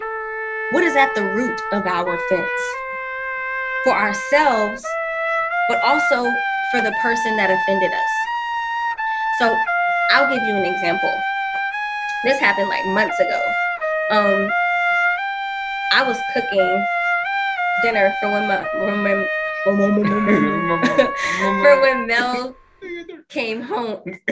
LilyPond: \new Staff \with { instrumentName = "trumpet" } { \time 4/4 \tempo 4 = 87 a'2. b'4 | c''2. e''4 | f''4 g''4 a''2 | ais''4 a''4 f''4 g''4~ |
g''4 gis''4 ais''4 f''4 | dis''4 f''4 g''2 | f''4 g''8 f''8 g''4 dis''4~ | dis''4 cis''2 c''4 | }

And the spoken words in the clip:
What is at the root of our fence for ourselves, but also for the person that offended us? So I'll give you an example. This happened like months ago. Um, I was cooking dinner for when my when, when, for when Mel came home.